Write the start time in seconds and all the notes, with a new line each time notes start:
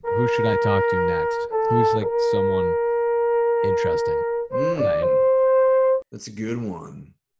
0.03 A#4
1.50 A4
2.01 A#4
4.50 C5
4.77 D5
5.01 C5